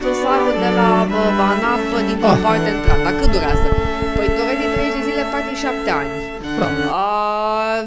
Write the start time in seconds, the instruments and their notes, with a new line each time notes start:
0.00 cello B3, viola D4, violin F#4 D5
0.27 violin G4
0.53 cello F#3, violin A4
1.08 cello G3, violin B4 E5
1.60 cello A3, viola C#4, violin A4
1.94 cello G3
2.18 cello F#3, viola D4, violin F#5
2.47 cello E3
2.72 cello D3
3.26 cello A3, viola C#4, violin E5
6.40 cello D3, viola D4, violin F#5
6.65 viola C#4